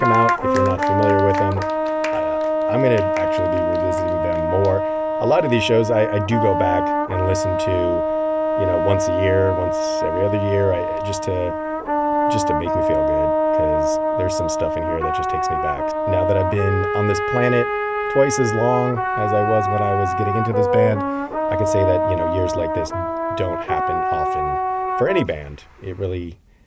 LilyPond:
\new Staff \with { instrumentName = "trombone" } { \time 4/4 \tempo 4 = 76 f'8 c'8 d'4 dis'2~ | dis'1 | d'4 dis'2.~ | dis'2. d'4 |
dis'2. fis'4 | dis'4 gis'2. | fis'2 b8 cis'8 dis'4~ | dis'4 e'4 fis'4.~ fis'16 e'16 | }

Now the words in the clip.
them out if you're not familiar with them. I'm going to actually be revisiting them more. A lot of these shows I, I do go back and listen to you know, once a year, once every other year, I just to just to make me feel good because there's some stuff in here that just takes me back. Now that I've been on this planet twice as long as I was when I was getting into this band, I could say that you know years like this don't happen often for any band. It really